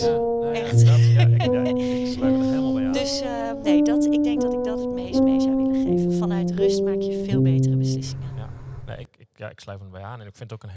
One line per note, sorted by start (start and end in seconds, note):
0.00 0.71 A#3
0.71 1.43 A#2
1.43 2.16 B3
2.21 2.91 C4
2.91 3.64 C#4
3.64 4.36 D4
4.36 5.10 B3
5.13 5.85 C4
5.85 6.57 F3
6.57 7.30 G3
7.31 8.04 C3